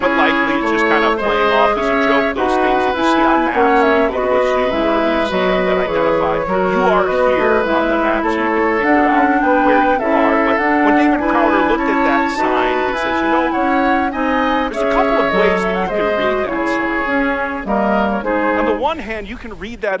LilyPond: <<
  \new Staff \with { instrumentName = "flute" } { \time 4/4 \tempo 4 = 102 cis''2 dis''4 e''4 | fis''4 gis''4 fis''8 e''8 dis''4 | e''4 dis''4 cis''2 | dis''4 e''4 cis''4 fis''4 |
g''4 e''4 fis''4 gis''4 | a''2 gis''4 fis''4 | gis''4 e''4 dis''8 e''16 fis''16 dis''4 | cis''2 dis''8. cis''16 c''4 | }
  \new Staff \with { instrumentName = "oboe" } { \time 4/4 gis'4 cis''4 c''4 cis''4 | b'2 cis''4 b'4~ | b'2. ais'4 | b'2 a'2 |
b'4 a'2 b'4 | cis''4 b'2 cis''4 | dis''4 cis''2 c''4 | gis'2 ais'4 gis'4 | }
  \new Staff \with { instrumentName = "clarinet" } { \time 4/4 e'2 gis'2 | fis'4 e'4 cis'4 fis'4 | e'4 fis'4 gis'4 fis'4~ | fis'4 e'2 d'4~ |
d'4 e'4 d'4 e'4~ | e'4 fis'4 e'2 | dis'4 gis'4 a'4 gis'8 fis'8 | e'4 cis'4 ais4 dis'4 | }
  \new Staff \with { instrumentName = "bassoon" } { \time 4/4 cis'4 a4 gis4 cis'4 | dis'4 e'4 ais4 b4 | gis4 fis4 e4 fis4 | b8 a8 gis4 a4 d'8 cis'8 |
b4 cis'4 d'2 | cis'4 dis'4 e'4 cis'4 | c'4 cis'4 fis4 gis4 | cis4 cis'4 g4 gis4 | }
>>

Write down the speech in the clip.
but likely it's just kind of playing off as a joke those things that you see on maps when you go to a zoo or a museum that identify you are here on the map so you can figure out where you are. But when David Crowder looked at that sign, he says, You know, there's a couple of ways that you can read that sign. On the one hand, you can read that